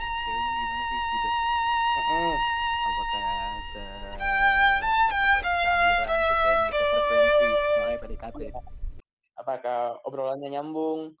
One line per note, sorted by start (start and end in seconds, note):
0.00 4.15 A#5
4.19 4.81 G5
4.81 5.10 A5
5.10 5.42 G5
5.43 6.07 F5
6.07 6.71 E5
6.71 7.99 D5